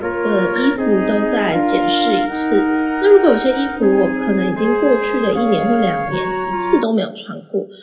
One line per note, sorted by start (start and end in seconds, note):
0.00 0.75 A#3
0.00 0.75 F4
0.00 0.77 A#4
0.00 0.76 C#5
0.75 1.51 C4
0.75 1.50 D#4
0.75 1.53 G#4
0.75 1.51 D#5
1.50 2.27 D4
1.50 2.26 F4
1.50 3.81 A#4
1.50 2.26 F5
2.26 3.79 D#4
2.26 4.54 D#4
2.26 3.78 F#5
3.79 4.55 C4
3.79 4.56 G#4
3.79 5.34 G#5
4.54 5.31 G#3
4.54 6.06 G#4
4.54 5.32 C5
5.32 6.08 C#4
5.32 6.83 C#5
5.32 6.10 F5
6.08 6.83 F#3
6.08 6.46 F#4
6.08 6.83 A#5
6.49 6.83 F4